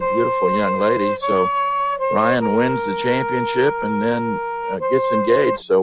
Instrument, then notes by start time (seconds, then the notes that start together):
saxophone
0.00 C5
1.20 C#5
1.98 C5
2.38 A#4
4.79 C5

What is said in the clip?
beautiful young lady. So Ryan wins the championship and then uh, gets engaged. So,